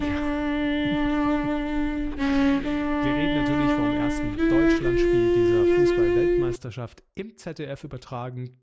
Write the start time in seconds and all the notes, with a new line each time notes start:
0.00 D4
2.17 C#4
2.64 D4
4.38 E4
4.82 F4